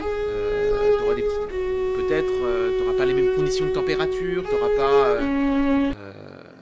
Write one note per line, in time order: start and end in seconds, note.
0.00 1.48 G#4
1.50 4.44 F#4
4.44 5.18 G#4
5.19 5.93 C#4